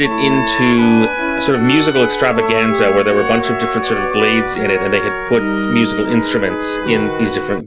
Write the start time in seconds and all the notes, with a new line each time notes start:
0.00 A3 E4 C#5 A5
0.75 B3 D4 B4 G#5
1.15 C#4 E4
1.52 D4 F#4 A4 F#5
1.93 G#4 B4
2.28 A3 A4 C#5 E5
2.65 G4
3.05 A#3 F#4 F#5
3.42 E5
3.81 B3 D5
4.18 B4
4.55 F#3 A#4 C#5
5.32 G3 D#4 D#5
6.09 G#3 B4
6.48 G#4
6.85 D#3 F#4